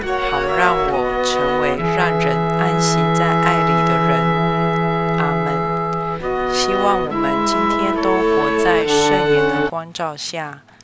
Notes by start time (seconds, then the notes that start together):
0.00 A#3 F#4 C#5 F#5
0.47 E5
0.90 B3 B4 D#5
1.77 E3 G#4 E5
6.19 B3 F#4 D#5
7.07 G#3 E4 E5
7.94 A3 A4 C#5
8.82 D3 D4 F#5
9.29 C#4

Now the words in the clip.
好让我成为让人安息在爱里的人，阿门。希望我们今天都活在圣言的光照下。